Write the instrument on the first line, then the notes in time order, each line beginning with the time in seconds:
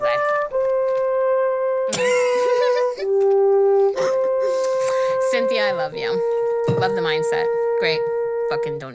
horn
0.00 D5
0.51 C5
1.96 B4
2.97 G4
3.94 C5
5.92 A#4